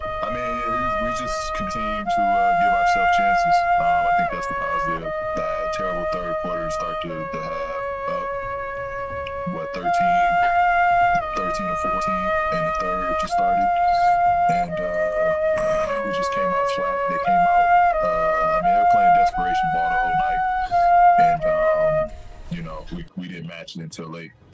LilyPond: \new Staff \with { instrumentName = "flute" } { \time 4/4 \tempo 4 = 87 dis''2. f''4~ | f''2~ f''16 cis''4 dis''8.~ | dis''2~ dis''16 cis''4.~ cis''16~ | cis''2~ cis''16 f''4.~ f''16~ |
f''16 dis''2. f''8.~ | f''4~ f''16 dis''4.~ dis''16 cis''4~ | cis''4 f''4 dis''4 f''4 | fis''2 f''4 dis''4 | }